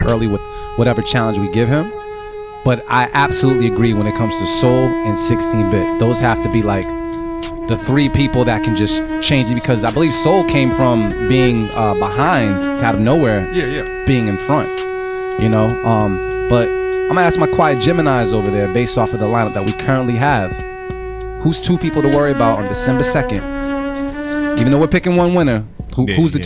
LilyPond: \new Staff \with { instrumentName = "cello" } { \time 4/4 \tempo 4 = 77 gis'1 | fis'4 e'2.~ | e'2 dis'2~ | dis'8. e'4. fis'8 gis'4 cis'16~ |
cis'8. fis'2.~ fis'16~ | fis'1~ | fis'1 | dis'8 cis'8 b4 cis'4 d'4 | }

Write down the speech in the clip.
early with whatever challenge we give him. But I absolutely agree when it comes to soul and 16 bit. Those have to be like the three people that can just change it because I believe Soul came from being uh, behind out of nowhere Yeah, yeah. being in front. You know, um, but I'm gonna ask my quiet Gemini's over there based off of the lineup that we currently have. Who's two people to worry about on December second? Even though we're picking one winner, who, Yeah, who's the yeah.